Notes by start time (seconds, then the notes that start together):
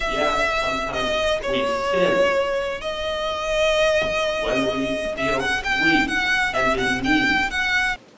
0.00 E5
0.92 D#5
1.42 C#5
2.81 D#5
5.17 E5
5.39 F#5
5.64 G5
6.07 F#5
6.53 E5
6.77 F#5
7.04 G5
7.50 F#5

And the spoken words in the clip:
yes, sometimes we sin, when we feel weak and in need,